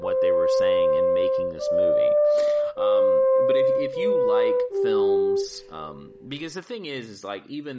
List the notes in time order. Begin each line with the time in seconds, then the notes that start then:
0.00 C5
1.58 D5
2.76 C5
3.93 B4
4.70 G4